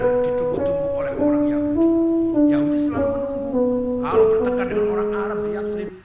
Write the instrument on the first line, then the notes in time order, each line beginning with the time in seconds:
tuba
0.00 B3
0.57 C#4
1.18 D4
1.75 E4
2.33 D4
2.95 C#4
3.52 B3
4.12 A3
4.40 B3
4.70 G#3